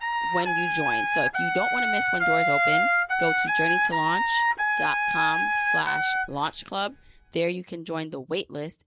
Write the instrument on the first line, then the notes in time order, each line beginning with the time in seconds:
trumpet
0.00 A#5
0.44 G#5
1.33 F#5
2.20 F5
3.08 F#5
3.47 G#5
3.91 A#5
4.57 G#5
5.85 F#5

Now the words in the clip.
when you join. So if you don't want to miss when doors open, go to journeytolaunch.com slash launch club. There you can join the wait list.